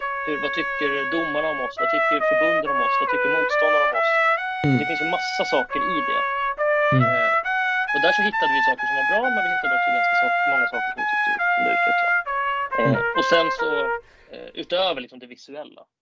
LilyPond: \new Staff \with { instrumentName = "trumpet" } { \time 4/4 \tempo 4 = 137 cis''1 | e''4 dis''4 cis''4 b'4 | d''4 e''4 fis''2~ | fis''4 cis''2 d''4 |
e''4 fis''4 gis''4 a''4 | gis''4 fis''4 f''2~ | f''8 fis''8 gis''4 f''2 | cis''4 c''8 ais'8 c''4 ais'4 | }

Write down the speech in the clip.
hur, vad tycker domarna om oss, vad tycker förbunden om oss, vad tycker motståndarna om oss. Mm. Det finns ju massa saker i det. Mm. Eh, och där så hittade vi saker som var bra, men vi hittade också ganska so många saker som vi tyckte vi kunde utveckla. Eh, mm. Och sen så eh, utöver liksom det visuella.